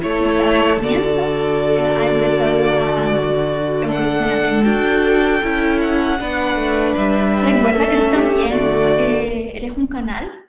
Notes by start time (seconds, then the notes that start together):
0.00 A3 E4 C#5
0.08 A4
0.77 D3 D5
0.83 F#4
3.10 F#4
3.86 D4 A4 F#5
4.62 D4 F#4 G5
5.42 C#4 E4
5.80 F#5
6.18 B3 D4 B4
6.55 A3
6.96 G3 E5
7.72 A3 C#4 A4
8.13 G4
8.49 D3 A3 F#4 D5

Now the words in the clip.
esta herramienta eh, ha empezado a evolucionar en mí. Recuerda que tú también eh, eres un canal.